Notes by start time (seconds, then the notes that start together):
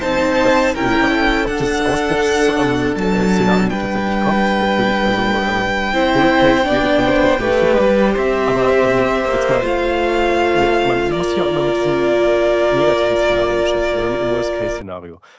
0.00 C4 D#4 C5 A5
0.74 C#4 E4 A#4 G5
1.10 A4
1.46 D4 F#5
2.95 F#3 A5
3.69 G3 B4 G5
5.92 C4 E4 C5
6.63 B3 D4 D5
7.04 C5
7.38 A3 G4 B4
7.79 G3
8.12 C4 C5 E5
9.24 A#3
9.62 A3 F4 F5
11.11 A#3 A#4 D5